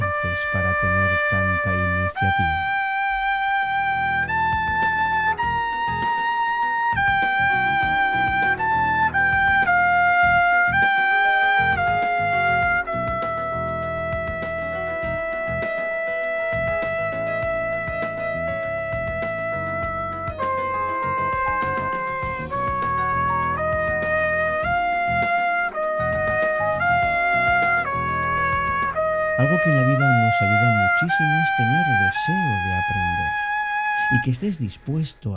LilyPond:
\new Staff \with { instrumentName = "trumpet" } { \time 4/4 \tempo 4 = 56 d''2 g''2 | a''4 ais''4. g''4. | a''8 g''8 f''4 g''4 f''4 | e''1~ |
e''2. c''4~ | c''4 cis''4 dis''4 f''4 | dis''4 f''4 cis''4 dis''4 | f''4 g''4 gis''2 | }